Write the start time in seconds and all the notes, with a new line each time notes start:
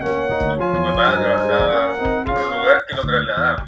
0.00 A#3 C#4 C#5 F#5
0.28 D#4
0.58 F3 F4 G#5
1.14 F#3 D#4 C5
1.43 G#3
1.69 A#3 C#4 A#4 F#5
1.98 C4 D#4
2.23 C#4 F4 G#4 F5
2.52 F#4 A#4